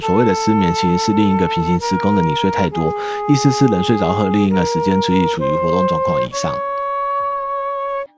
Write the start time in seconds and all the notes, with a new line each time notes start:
0.01 A4
1.79 A#4
2.69 G#4
4.49 A#4
5.38 C5
6.29 C#5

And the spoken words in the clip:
所谓的失眠，其实是另一个平行时空的你睡太多，意思是人睡着后，另一个时间处于处于活动状况以上。